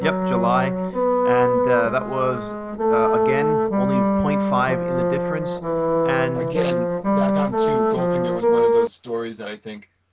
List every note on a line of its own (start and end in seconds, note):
0.00 0.92 F#3
0.92 1.84 B3
1.84 2.77 G#3
2.77 3.69 A3
3.69 4.63 G3
4.66 5.60 F3
5.60 6.54 E3
6.54 7.01 F3
7.03 7.50 G3
7.50 7.95 A3
7.95 8.40 F3
8.40 8.87 A#3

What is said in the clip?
Yep, July. And uh, that was, uh, again, only 0.5 in the difference. And again, that time too, Goldfinger was one of those stories that I think